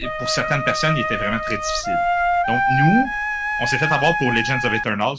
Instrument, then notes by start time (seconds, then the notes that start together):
flute
0.02 D#5
1.83 F5
2.43 G5
3.04 G#5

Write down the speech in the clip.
pour certaines personnes, il était vraiment très difficile. Donc, nous, on s'est fait avoir pour Legends of Eternal.